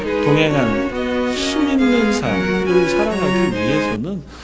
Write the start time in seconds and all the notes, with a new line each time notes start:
0.00 G#3 D#4 G#4 B4
0.45 C#4 F#4 C#5
0.51 A#3
0.89 B3 D#5
1.35 A#3 C#4
1.77 G#3 B3 G#4 F5
2.22 F#3 C#4 A#4 F#5
2.44 F#4
2.65 C#4 B4 G#5
2.86 F4
3.09 F#3 F#4 C#5 A#5
3.31 F4
3.50 G#3 D#4 C5 G#5